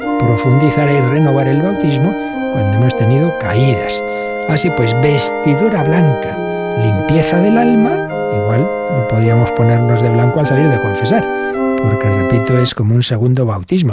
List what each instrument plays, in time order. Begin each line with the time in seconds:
0.00 tuba D4, trombone F4, horn A#4, trumpet F5
1.13 tuba D#4, trombone D#4, trumpet G5
1.74 tuba D4
2.33 tuba C4, horn C5
2.90 tuba A#3
3.43 tuba G#3, trumpet F5
4.63 trombone D4, horn A#4
5.77 tuba G3, trombone D#4, trumpet G5
6.33 tuba F3, horn G#4
6.94 tuba D#3, horn A#4
7.49 horn G4
8.09 tuba G#3, horn C5, trumpet F5
9.22 tuba A#3, trombone D4, horn A#4
9.79 horn G#4
10.39 tuba B3, horn G4, trumpet G5
11.53 tuba C4, trombone C4, trumpet E5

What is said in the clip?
profundizar y renovar el bautismo cuando hemos tenido caídas. Así pues, vestidura blanca, limpieza del alma, igual no podíamos ponernos de blanco al salir de confesar, porque repito, es como un segundo bautismo.